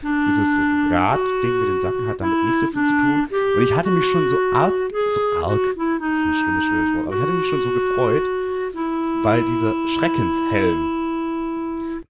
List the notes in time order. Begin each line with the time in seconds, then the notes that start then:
0.02 D4
1.09 F#4
2.19 E4
2.72 D4
3.30 G4
3.81 F#4
4.90 G#4
5.45 F#4
5.76 E4
5.99 D#4
7.08 F#4
8.73 E4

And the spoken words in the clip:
Dieses Radding mit den Sacken hat damit nicht so viel zu tun. Und ich hatte mich schon so arg, so arg, das ist ein schlimmes, schweres Wort, aber ich hatte mich schon so gefreut, weil dieser Schreckenshelm,